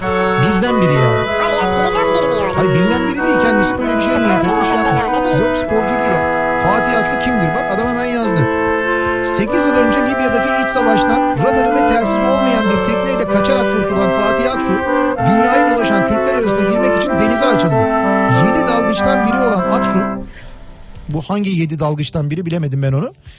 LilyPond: <<
  \new Staff \with { instrumentName = "flute" } { \time 4/4 \tempo 4 = 95 fis''4 dis''4 e''8 fis''8 cis''4~ | cis''4 b'4 e''4 fis''4~ | fis''8 e''2.~ e''8~ | e''4 c''2 d''4 |
e''4 g''4 f''4 e''4 | d''2 e''4 c''4 | f''4 e''4 d''4 e''4~ | e''4 d''2 c''4 | }
  \new Staff \with { instrumentName = "oboe" } { \time 4/4 cis''4 b'2. | ais'4 fis'4 b'4 cis''4 | b'4 gis'2.~ | gis'4 a'2 g'4~ |
g'2 a'8 b'8 c''4~ | c''4 b'4 c''4 g'4 | a'4 g'8 a'8 b'8 a'8 g'4 | a'2 g'8 f'8 e'4 | }
  \new Staff \with { instrumentName = "clarinet" } { \time 4/4 a'4 fis'4 gis'2 | fis'8 e'8 dis'4 e'2 | dis'4 b2.~ | b4 e'4 f'4 d'4 |
c'4 d'4 c'8 d'8 e'8 c'8 | a'4 g'2 e'8 d'8 | c'8 d'8 e'8 fis'8 g'8 f'8 e'8 d'8 | c'2 b4 g4 | }
  \new Staff \with { instrumentName = "bassoon" } { \time 4/4 fis4 b8 a8 gis8 fis8 e4 | fis4 b,4 gis4 a4 | b4 e2.~ | e4 a2 b4 |
c'4 b4 a4 g4 | fis4 g4 c4 c'8 b8 | a8 b8 c'4 g4 c'8 b8 | a8 g8 f4 g4 c4 | }
>>